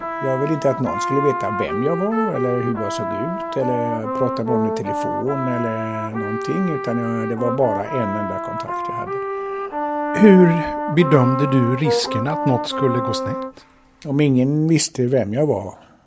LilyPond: \new Staff \with { instrumentName = "trombone" } { \time 4/4 \tempo 4 = 142 e'2 f'2 | g'4 a'8 g'4 e'4.~ | e'8 d'4 c'4 a4 d'8~ | d'8 e'2 g'4.~ |
g'4. c'8 d'8 e'4.~ | e'8 f'4 g'4. d'4~ | d'2 c'2 | ais8 c'8 d'4 c'2 | }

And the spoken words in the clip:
Jag vill inte att någon skulle veta vem jag var eller hur jag såg ut eller prata med någon i telefon eller någonting. Utan jag, det var bara en enda kontakt jag hade. Hur bedömde du risken att något skulle gå snett? Om ingen visste vem jag var